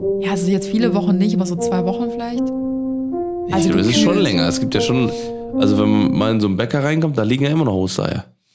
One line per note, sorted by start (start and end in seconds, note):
0.00 0.79 G3
0.79 1.57 F3
1.57 2.35 A#3
2.35 3.12 C4
3.12 3.51 F4
3.52 3.92 E4
3.92 4.31 D4
4.33 4.73 C4
4.74 5.53 A#3
5.53 6.30 C4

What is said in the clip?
Ja, also jetzt viele Wochen nicht, aber so zwei Wochen vielleicht. Also das ist schon länger. Es gibt ja schon, also wenn man mal in so einen Bäcker reinkommt, da liegen ja immer noch Ostereier.